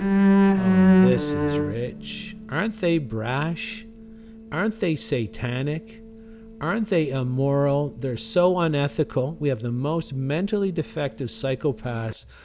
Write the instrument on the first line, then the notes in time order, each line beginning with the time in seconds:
cello
0.00 G3
0.56 F#3
1.15 D3
1.72 A3